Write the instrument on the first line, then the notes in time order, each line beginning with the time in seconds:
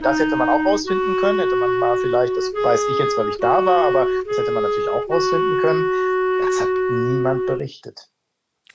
clarinet
0.00 D#4
0.84 F#4
2.52 G#4
3.38 F#4
4.24 G#4
5.07 F#4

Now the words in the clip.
Das hätte man auch rausfinden können, hätte man mal vielleicht, das weiß ich jetzt, weil ich da war, aber das hätte man natürlich auch rausfinden können. Das hat niemand berichtet.